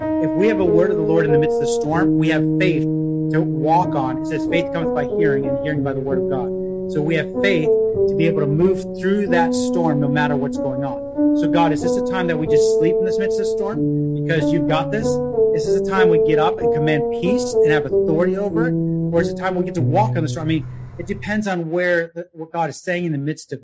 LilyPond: \new Staff \with { instrumentName = "tuba" } { \time 4/4 \tempo 4 = 94 dis'4 gis4 ais4 dis4~ | dis2 dis'4 cis'8 b8 | gis8 cis'8 cis8 fis2 b8 | a8 g4 fis4 b4.~ |
b8 cis'4 d'4 b4 a8~ | a4. d4 d'8 cis'8 b8 | a8 g8 a4 ais4 b8 a8 | g8 fis8 e4 fis4 b,4 | }